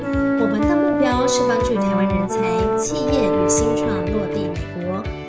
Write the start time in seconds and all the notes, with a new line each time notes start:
0.00 C#4
0.57 D4
1.14 B3
1.74 G3
2.28 A3
2.88 D3